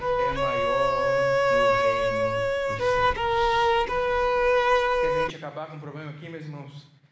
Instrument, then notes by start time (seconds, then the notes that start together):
violin
0.00 B4
0.35 C#5
2.79 B4
3.16 A#4
3.88 B4